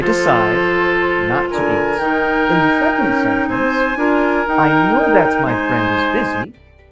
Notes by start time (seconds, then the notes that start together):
0.00 F3 F4 A4 C5
1.49 D3 A#4 G#5
1.98 D#3 D#4 G5
2.49 D#4
2.98 C#4
3.47 C4 C5 G#5
3.96 D4 F4 A#4
4.45 D#4 G5
4.96 D#3
5.45 G#3 C5 G#5